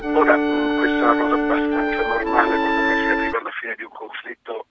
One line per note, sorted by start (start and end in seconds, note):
0.00 2.23 D4
0.00 2.21 D4
0.00 3.33 A4
0.00 1.68 F#5
1.70 2.25 G5
2.21 3.33 C#4
2.21 3.32 E4
2.21 3.33 A5